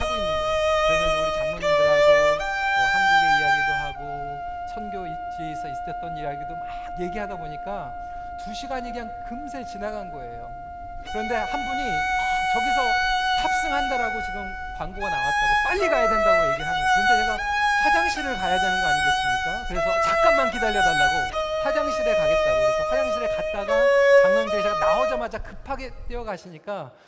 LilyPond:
\new Staff \with { instrumentName = "violin" } { \time 4/4 \tempo 4 = 76 dis''2 d''4 g''4~ | g''4 f''2.~ | f''1~ | f''2 fis''2~ |
fis''2. gis''4 | e''4 fis''4 gis''4 fis''4~ | fis''4 e''4 fis''4 dis''4~ | dis''2 cis''4 dis''4 | }